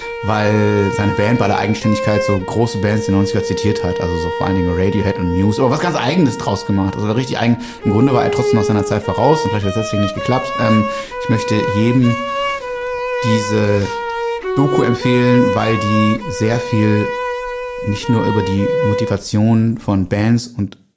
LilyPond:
\new Staff \with { instrumentName = "violin" } { \time 4/4 \tempo 4 = 100 ais'2. c''4 | ais'1~ | ais'1~ | ais'4 gis'2 ais'4 |
dis''4 cis''4. b'4. | cis''4 b'2 ais'4 | fis'4 b'4 cis''4 b'4~ | b'2 ais'4 b'4 | }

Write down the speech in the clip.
weil seine Band bei der Eigenständigkeit so große Bands der 90er zitiert hat, also so vor allen Dingen Radiohead und Muse, aber was ganz eigenes draus gemacht, also richtig eigen. Im Grunde war er trotzdem aus seiner Zeit voraus und vielleicht hat es deswegen nicht geklappt. Ähm, ich möchte jedem diese Doku empfehlen, weil die sehr viel nicht nur über die Motivation von Bands und